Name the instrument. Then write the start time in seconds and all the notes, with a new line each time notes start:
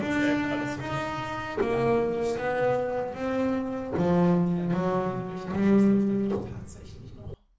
double bass
0.00 D4
0.79 D#4
1.60 A#3
2.37 B3
3.14 C4
3.97 F3
4.73 F#3
5.53 G3